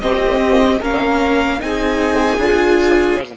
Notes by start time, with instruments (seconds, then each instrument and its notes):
0.00 viola C4, cello C4, violin G4 D#5
0.80 cello A#3, viola C#4, violin A#4 F5
1.59 cello C4, viola D#4, violin G#4 G#5
2.37 cello D4, viola F4